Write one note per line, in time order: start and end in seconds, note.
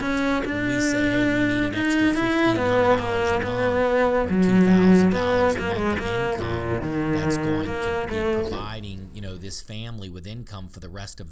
0.00 0.43 C#4
0.44 1.72 D4
1.73 2.14 D#4
2.14 2.56 E4
2.56 2.98 B3
2.98 3.41 A#3
3.43 4.28 B3
4.29 5.12 F#3
5.12 5.54 B3
5.58 5.75 A#3
5.75 5.97 G#3
5.99 6.39 A#3
6.39 6.81 A#2
6.81 7.65 D#3
7.65 8.08 A#3
8.09 8.51 A3